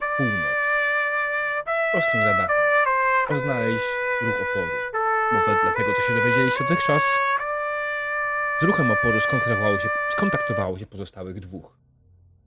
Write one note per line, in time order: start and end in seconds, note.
0.00 1.65 D5
1.66 2.48 E5
2.48 2.85 D5
2.85 3.26 C5
3.30 4.93 B4
4.93 5.75 A4
5.75 6.55 B4
6.55 7.37 C#5
7.38 10.67 D5